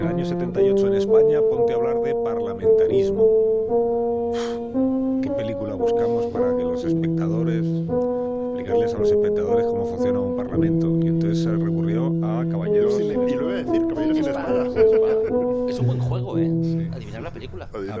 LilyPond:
\new Staff \with { instrumentName = "tuba" } { \time 4/4 \tempo 4 = 114 f4 g4 a4 ais4~ | ais4 a8 g8 a4 ais4~ | ais4 c'4 cis'4 ais4 | b4 e2 b4~ |
b8 ais8 gis4 ais4 b4 | e1 | gis4 b4 e'8 dis'8 cis'8 b8 | a4 b4 b,4 e4 | }